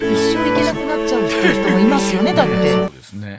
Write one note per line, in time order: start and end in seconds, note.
0.00 0.73 A2
0.00 0.37 C#4
0.00 0.71 E4
0.00 0.34 A4
0.34 0.73 D4
0.34 0.70 B4
0.73 1.44 A3
0.73 2.17 E4
0.73 2.88 A4
0.73 2.18 C#5
1.44 2.16 G3
2.17 2.88 F#3
2.17 2.88 A3
2.17 2.88 D5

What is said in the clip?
一生行けなくなっちゃうっていう人もいますよねだって、ねそうですね。